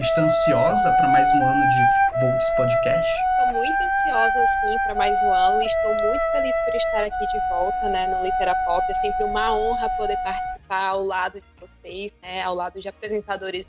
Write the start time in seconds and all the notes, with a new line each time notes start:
0.00 E5
0.69 F#5
1.39 G5
2.11 E5
3.16 F#5
3.52 G5
4.93 F#5
5.63 E5
7.04 F#5